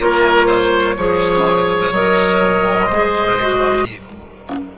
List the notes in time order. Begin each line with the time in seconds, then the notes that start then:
0.00 A#3 F4 A#4 C#5
0.47 C5
0.97 F3 G#4 C#5
1.91 F#3 A#4 D#5
2.86 G#3 G#4 C5
3.40 F#4